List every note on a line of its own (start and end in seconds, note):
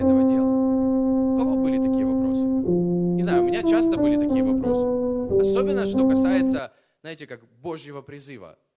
0.00 2.64 C4
2.66 3.30 F3
3.30 3.62 F4
3.62 3.95 E4
3.96 4.29 D4
4.29 4.62 C4
4.62 5.28 B3
5.29 5.93 G3
5.93 6.59 C4